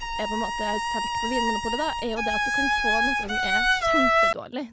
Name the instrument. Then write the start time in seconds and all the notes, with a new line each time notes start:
violin
0.00 A#5
2.16 G#5
3.28 F#5
3.81 E5